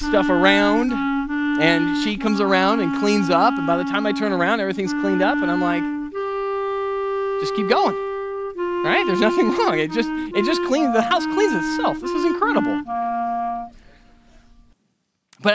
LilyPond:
\new Staff \with { instrumentName = "clarinet" } { \time 4/4 \tempo 4 = 140 d'2 cis'4 d'4~ | d'4 cis'2.~ | cis'2.~ cis'16 d'8.~ | d'2~ d'16 g'4.~ g'16~ |
g'1 | f'2. dis'4 | f'4 ais4 dis'2 | f'4 d'4 ais2 | }